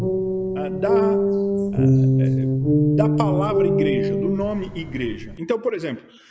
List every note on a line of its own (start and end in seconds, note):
0.00 0.85 F#3
0.85 1.72 G3
1.76 2.62 C3
2.62 3.49 D3
3.49 4.36 G3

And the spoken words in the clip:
uh, da, da palavra igreja, do nome igreja. Então, por exemplo,